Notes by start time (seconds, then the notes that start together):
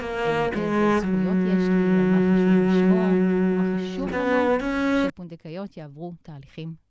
0.00 A#3
0.54 G#3
1.02 F#3
4.11 B3
4.60 C#4